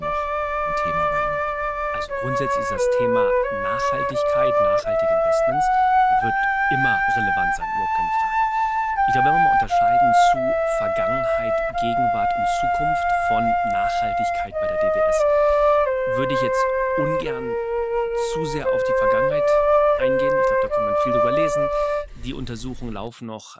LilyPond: \new Staff \with { instrumentName = "flute" } { \time 4/4 \tempo 4 = 87 d''2. cis''4 | b'4 cis''4 d''4 e''4 | fis''4 g''2 a''4~ | a''4 g''4 f''4 e''4~ |
e''4 f''2.~ | f''4 dis''4 d''4 c''4~ | c''4 ais'2 c''4 | d''4 c''4 d''2 | }